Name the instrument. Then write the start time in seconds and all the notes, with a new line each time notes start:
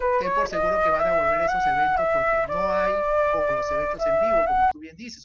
flute
0.00 B4
0.22 C#5
0.51 D#5
0.99 E5
1.47 F#5
1.97 E5
2.47 D5
3.98 E5
4.46 F#5